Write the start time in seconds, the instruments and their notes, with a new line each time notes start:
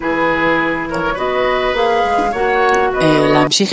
0.00 bassoon E3, clarinet E4, oboe G#4, flute B4
0.90 oboe A#4, flute C#5
1.14 bassoon B3, clarinet F#4, oboe B4, flute D#5
1.73 bassoon A#3, clarinet G#4, flute F5
2.04 bassoon G#3
2.31 bassoon A#3, clarinet F#4, oboe C#5, flute F#5
2.92 bassoon B3, oboe B4, flute D#5
3.21 oboe C#5